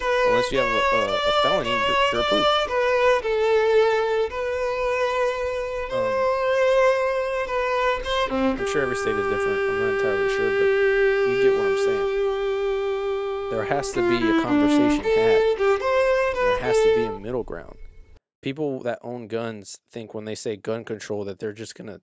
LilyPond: \new Staff \with { instrumentName = "violin" } { \time 4/4 \tempo 4 = 112 b'4 cis''4 d''4 cis''4 | d''4 b'4 a'2 | b'2. c''4~ | c''2 b'4 c''8 c'8 |
g'1~ | g'1~ | g'2 f'8 e'8 d'4 | a'4 g'8 c''4 b'8 a'4 | }